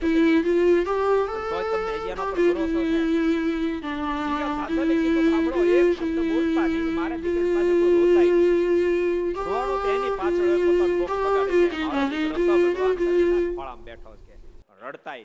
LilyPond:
\new Staff \with { instrumentName = "viola" } { \time 4/4 \tempo 4 = 141 e'4 f'4 g'4 a'4~ | a'4 g'8 f'8 e'2~ | e'4 d'2 e'4~ | e'4 f'4 e'2~ |
e'4 f'2.~ | f'2 g'2 | f'2 g'4 f'8 dis'8 | cis'8 dis'8 f'4 fis'8 f'4. | }